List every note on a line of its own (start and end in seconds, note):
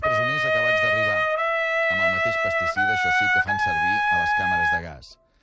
0.02 1.36 D#5
1.36 2.74 E5
2.75 3.44 F#5
3.46 4.82 G#5